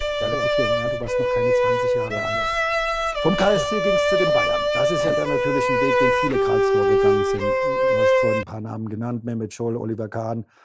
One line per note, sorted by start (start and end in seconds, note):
0.00 1.03 D5
1.07 2.10 B4
2.10 3.14 E5
3.14 5.24 D5
5.24 6.30 B4
6.32 7.37 G4
7.39 8.43 C5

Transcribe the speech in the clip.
Ja, genau. Relativ jung, ja. Du warst noch keine 20 Jahre Ja, alt. genau. Vom KSC ging es zu den Bayern. Das ist ja dann natürlich ein Weg, den viele Karlsruher gegangen sind. Du hast vorhin ein paar Namen genannt, Mehmet Scholl, Oliver Kahn